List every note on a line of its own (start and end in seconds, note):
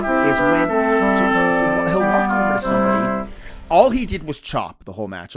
0.00 0.35 C4
0.00 0.36 E4
0.00 0.67 G4
0.00 1.29 E5
0.35 0.67 B3
0.35 0.68 D4
0.67 0.99 A3
0.67 1.97 C4
0.67 1.97 A4
0.99 1.31 G3
1.33 1.97 F3
1.33 2.61 D5
1.97 2.61 G3
1.97 2.61 B3
1.97 2.28 G4
2.28 2.60 F4
2.61 3.25 C3
2.61 3.26 G3
2.61 3.28 E4
2.61 3.25 C5